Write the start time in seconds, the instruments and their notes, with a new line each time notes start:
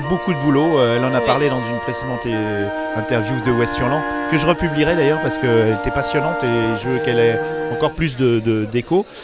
0.00 cello A#3, trombone F4, violin D5, clarinet A#5
2.25 trombone D#4, cello D#4, violin A#4, clarinet G5
3.42 cello D4, trombone F4, clarinet G#5
4.54 cello D#4, trombone D#4, clarinet G5
5.67 cello A#3, trombone D4, clarinet F5
6.81 cello D#3, trombone A#3, clarinet G5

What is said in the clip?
beaucoup de boulot. Elle en a Oui. parlé dans une précédente interview de West Surland, que je republierai d'ailleurs parce qu'elle était passionnante et je veux qu'elle ait encore plus de, de- d'écho.